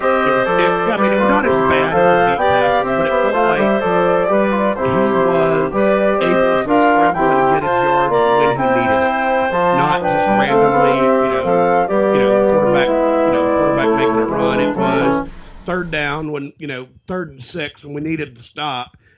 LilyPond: <<
  \new Staff \with { instrumentName = "flute" } { \time 4/4 \tempo 4 = 126 dis''4 d''2 c''4 | f''4 g''8 f''8 e''4 f''8 e''8 | d''2 c''2 | d''4 dis''4 f''4 g''4 |
a''4 ais''4 g''2 | a''4 g''4 f''4 e''4 | f''4 d''2 e''4 | d''4 cis''4 b'4 a'4 | }
  \new Staff \with { instrumentName = "clarinet" } { \time 4/4 c''2 b'4 g'4 | c''4 d''4 c''2~ | c''4 b'4 g'2 | b'4 c''4 ais'4 g'4 |
c''4 d''4 c''2~ | c''4 b'4 a'4 g'4 | a'4 g'4. f'8 e'4~ | e'2~ e'8 d'8 cis'4 | }
  \new Staff \with { instrumentName = "trombone" } { \time 4/4 g'4 a'4 g'8 f'8 e'4 | a'4 g'2 f'8 g'8 | a'4 g'8 f'8 e'2 | g'2 f'4 c'4 |
f'2 e'2 | f'4 d'4 c'2~ | c'4 b2.~ | b4 a4 gis4 a8 cis'8 | }
  \new Staff \with { instrumentName = "bassoon" } { \time 4/4 c'4 f4 g4 c4 | f4 b4 c'8 b8 a8 g8 | f4 g4 c2 | g4 c'4 d'4 e'4 |
f'4 ais4 c'2 | f4. g8 a8 b8 c'4 | f4 g2 gis4~ | gis4 a4 e4 fis8 e8 | }
>>